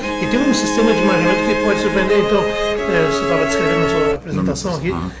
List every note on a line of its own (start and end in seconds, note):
0.00 2.78 G#3
0.00 2.09 D#4
0.00 2.76 C5
0.00 2.07 G#5
2.07 3.47 G#4
2.07 2.76 D#5
2.76 4.16 C#4
2.76 4.14 C#5
2.76 4.16 E5
3.48 4.16 A4